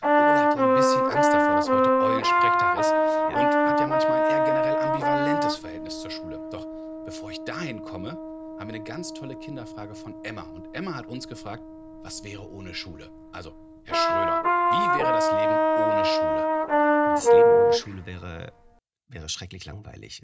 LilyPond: \new Staff \with { instrumentName = "trombone" } { \time 4/4 \tempo 4 = 108 d'4 c'4 d'4 c'4 | f'4 dis'4 d'4 dis'4~ | dis'4 d'4 dis'2~ | dis'1~ |
dis'1~ | dis'1~ | dis'4 e'4 f'4 dis'4~ | dis'2 d'4 ais4 | }